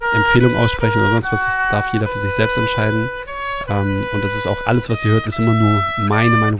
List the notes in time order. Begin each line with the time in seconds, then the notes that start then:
0.00 A#4
0.38 B4
0.79 A#4
1.22 F#4
2.03 B4
3.26 C#5
3.66 B4
4.88 D#5
5.31 E5
6.11 D5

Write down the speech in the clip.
Empfehlung aussprechen oder sonst was, das darf jeder für sich selbst entscheiden. Ähm, und das ist auch alles, was ihr hört, ist immer nur meine Meinung,